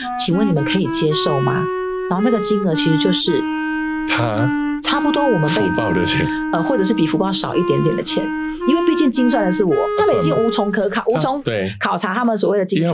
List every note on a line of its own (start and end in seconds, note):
0.00 0.27 B3
0.29 0.54 C#4
0.54 0.80 D#4
0.81 1.07 E4
1.07 2.14 F#4
2.14 2.68 G#4
2.68 3.22 D4
3.24 4.31 D#4
4.31 4.82 D4
4.82 7.50 D#4
7.50 8.03 F4
8.05 8.57 D#4
8.57 9.11 F4
9.11 9.65 D#4
9.67 10.74 G#4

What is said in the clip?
请问你们可以接受吗？然后那个金额其实就是他。差不多，我们被福报的钱，呃，或者是比福报少一点点的钱，因为毕竟精算的是我，他们已经无从可考，无从对考察他们所谓的精算。